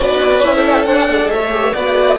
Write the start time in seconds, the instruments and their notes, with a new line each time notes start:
0.00 cello B3, viola F#4, violin B4 D5
0.42 cello C#4, viola E4, violin E5
0.54 violin A4
0.85 cello D4, viola D4, violin F#5
1.08 viola A4, violin D5
1.28 cello A3, violin C#5 E5
1.51 viola G4
1.73 cello B3, viola F#4, violin B4 D5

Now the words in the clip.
el mundo, tú solo que estás esperando que el tiburón se le diera